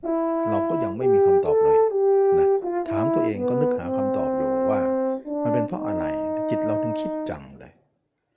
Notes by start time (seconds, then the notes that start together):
0.03 E4
0.99 G4
1.44 A4
1.90 G4
2.62 F4
2.84 E4
3.32 B3
3.80 C4
5.24 D4
5.69 D#4